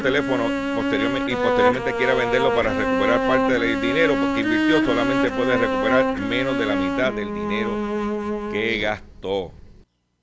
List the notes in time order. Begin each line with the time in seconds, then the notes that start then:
0.00 C#4
1.30 B3
1.74 A#3
2.65 C4
3.55 C#4
4.43 D#4
4.84 C#4
5.28 C4
6.18 C#4
7.03 G#3